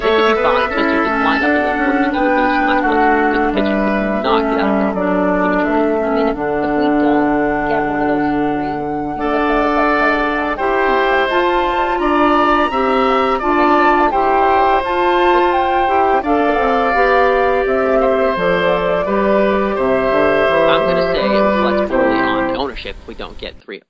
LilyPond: <<
  \new Staff \with { instrumentName = "flute" } { \time 4/4 \tempo 4 = 85 e''2 fis''4 g''4 | fis''4 e''2 d''4 | e''4 fis''2.~ | fis''2. g''4 |
a''4 ais''2 a''4 | g''4 a''4 g''4 f''4~ | f''4 e''4 d''2 | e''2 d''4 c''4 | }
  \new Staff \with { instrumentName = "oboe" } { \time 4/4 cis''8 b'8 a'2 b'4 | fis'4 b'4 a'2~ | a'1~ | a'4 d''2 c''4~ |
c''4 d''4 e''4 d''4 | c''2. d''4~ | d''4. c''4. b'4 | c''2 b'4 g'4 | }
  \new Staff \with { instrumentName = "clarinet" } { \time 4/4 a'4 e'8 cis'8 d'2~ | d'2 cis'4 d'4~ | d'8 cis'8 d'2.~ | d'4 a'2 g'4 |
f'2 g'4 f'4 | g'4 f'4. g'8 a'4 | g'2 a'4 g'4~ | g'2~ g'8 f'8 e'4 | }
  \new Staff \with { instrumentName = "bassoon" } { \time 4/4 a8 b8 cis'8 a8 d'8 cis'8 b4 | a4 g4 a8 g8 fis4 | a4 d2.~ | d4 d'2 e'4 |
f'4 d'4 c'4 d'4 | e'4 f'4. e'8 d'8 c'8 | b4 c'4 f4 g4 | c8 d8 e8 f8 g4 c4 | }
>>